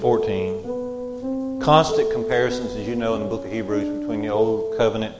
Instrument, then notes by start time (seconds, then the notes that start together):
tuba
0.00 A3
0.63 B3
1.21 C4
1.87 A3
2.47 B3
3.11 C#4
3.69 D4
4.32 A3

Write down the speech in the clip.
14. Constant comparisons, as you know, in the book of Hebrews between the Old Covenant